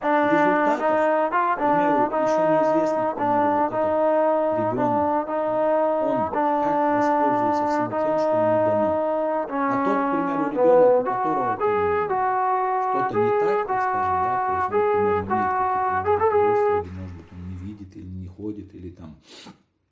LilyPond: \new Staff \with { instrumentName = "trombone" } { \time 4/4 \tempo 4 = 114 d'4. dis'4 f'8 d'4 | dis'2 d'4 dis'4~ | dis'4 d'4 dis'2 | d'2. dis'4~ |
dis'2 cis'2 | b4 fis'4 gis'4 fis'4~ | fis'4 gis'4 fis'2 | gis'4 fis'4. gis'16 a'16 gis'4 | }